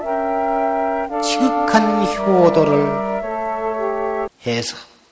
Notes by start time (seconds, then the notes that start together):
0.00 C#4 A#4 E5 G5
1.08 D4 A4 D5 F5
2.14 G3 A#4 E5
3.21 A3 A4 C#5
3.76 G4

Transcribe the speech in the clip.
지극한 효도를 해서